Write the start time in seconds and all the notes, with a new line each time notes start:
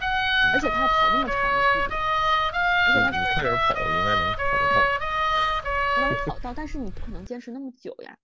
0.00 F#5
0.62 D#5
1.26 C#5
1.89 D#5
2.52 F5
3.11 F#5
3.43 E5
3.74 D#5
4.38 C#5
4.99 D#5
5.64 C#5